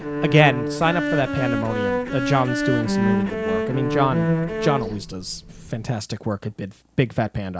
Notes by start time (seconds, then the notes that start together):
0.00 D3
0.83 D4
1.24 C#4
1.65 B3
2.08 C#4
2.45 D4
2.84 G3
3.29 A3
3.71 D3
4.11 E3
4.47 A3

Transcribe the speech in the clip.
Again, sign up for that Pandemonium. Uh, John's doing some really good work. I mean, John John always does fantastic work at Big, Big Fat Panda.